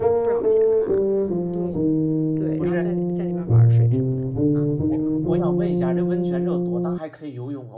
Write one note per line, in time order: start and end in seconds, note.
0.00 0.42 A#3
0.42 0.85 A3
0.88 1.29 G3
1.29 1.73 F3
1.74 2.59 D#3
2.59 3.46 F3
3.48 3.91 A#2
3.91 4.34 C3
4.35 4.78 D3
4.79 5.22 D#3
5.24 6.98 F3